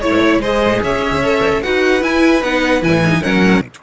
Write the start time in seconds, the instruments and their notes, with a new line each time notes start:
0.00 cello A3, viola E4, violin C#5
0.39 cello G#3, viola G#4, violin C5 D#5
0.82 cello C#4, violin C#5 E5
1.23 viola A4
1.62 cello D#4, viola F#4, violin B4 F#5
2.00 viola E4, cello E4, violin G#5
2.42 cello B3, viola D#4, violin F#5
2.81 cello E3, viola E4, violin G#5
3.05 viola D#4
3.21 cello F#3, viola C#4, violin A#4 F#5